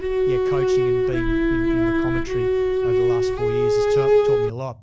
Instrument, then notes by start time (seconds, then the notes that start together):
viola
0.00 F#4
1.12 E4
2.27 F#4
3.37 G#4